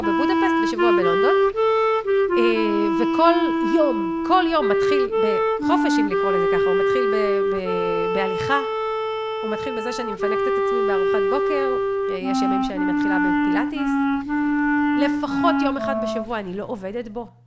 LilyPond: \new Staff \with { instrumentName = "clarinet" } { \time 4/4 \tempo 4 = 118 e'4. f'8 g'4 a'4 | g'8 f'8 e'2.~ | e'4 g'4 a'4 d'4 | g'2. a'4~ |
a'1 | g'1 | c'4 d'2 cis'4 | d'2 cis'4 a4 | }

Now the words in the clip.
בבודפסט ושבוע בלונדון. אה, וכל יום, כל יום מתחיל בחופש, אם לקרוא לזה ככה, הוא מתחיל ב, ב, בהליכה, הוא מתחיל בזה שאני מפנקת את עצמי בארוחת בוקר, אה, יש ימים שאני מתחילה בפילאטיס. לפחות יום אחד בשבוע אני לא עובדת בו,